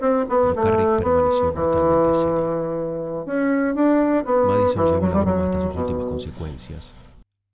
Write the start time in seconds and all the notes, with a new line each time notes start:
0.00 C4
0.29 B3
0.55 A3
1.02 B3
1.55 E3
3.25 C#4
3.75 D4
4.25 B3
4.75 E3
5.01 F#3
5.12 G3
5.24 F#3
5.73 B2